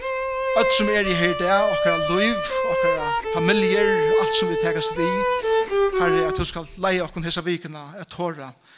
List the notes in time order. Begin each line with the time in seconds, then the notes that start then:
0.00 C5
1.01 D5
2.49 C5
2.98 A#4
3.23 A4
4.95 B4
5.42 A4
5.69 G4
5.93 F#4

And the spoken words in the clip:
Alt som er i her i dag, okkara liv, okkara familier, alt som vi tegast vi, herre, at du skal leie okkom hese vikene, at tåra